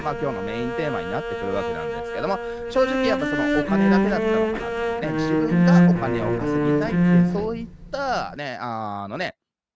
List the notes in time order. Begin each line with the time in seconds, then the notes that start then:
0.00 A#3
2.74 C4
3.20 D4
3.67 G3
4.08 A3
4.58 A#3
5.02 D#3
5.51 F3
5.95 A#2
6.40 D3
6.91 F3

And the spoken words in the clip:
まあ今日のメインテーマになってくるわけなんですけども、正直やっぱそのお金だけだったのかなと。ね。自分がお金を稼ぎたいって、そういったね、あのね、